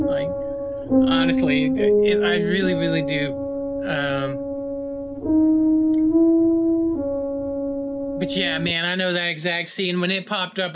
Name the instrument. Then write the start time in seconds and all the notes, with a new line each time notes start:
tuba
0.00 C#4
0.90 C4
1.76 G#3
2.60 C#4
5.24 D#4
6.10 E4
6.94 C#4